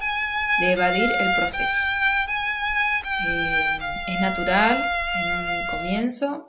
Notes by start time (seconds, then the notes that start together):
0.00 G#5
0.76 F5
1.53 G5
2.27 G#5
3.04 G5
3.80 F5